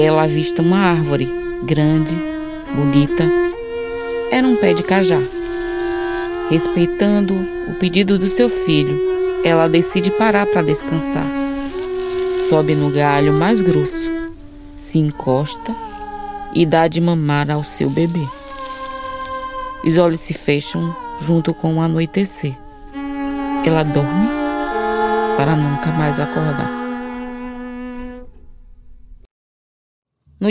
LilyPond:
\new Staff \with { instrumentName = "viola" } { \time 4/4 \tempo 4 = 68 f'2 dis'4 cis'8 f'8 | ais'4 gis'8 fis'8 f'2~ | f'4~ f'16 fis'2 gis'8.~ | gis'16 cis'4 fis'4. g'8 fis'8 e'16~ |
e'16 d'2.~ d'8.~ | d'1~ | d'2 cis'4 d'4 | a4 b2. | }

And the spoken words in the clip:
ela avista uma árvore grande, bonita. Era um pé de cajá. Respeitando o pedido do seu filho, ela decide parar para descansar. Sobe no galho mais grosso, se encosta e dá de mamar ao seu bebê. Os olhos se fecham junto com o anoitecer. Ela dorme para nunca mais acordar. No